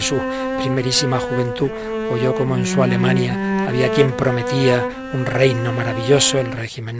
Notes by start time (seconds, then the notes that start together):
0.00 C4
0.80 B3
1.67 A3
2.46 F#3
3.30 G3
3.70 A3
4.09 B3
4.91 C4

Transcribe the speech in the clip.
su primerísima juventud, oyó como en su Alemania había quien prometía un reino maravilloso, el régimen